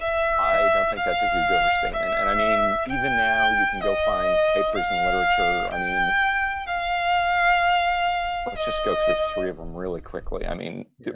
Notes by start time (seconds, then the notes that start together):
0.00 E5
0.96 F5
1.93 E5
2.88 G5
3.81 D#5
4.75 F5
5.71 G5
6.66 F5
8.55 D#5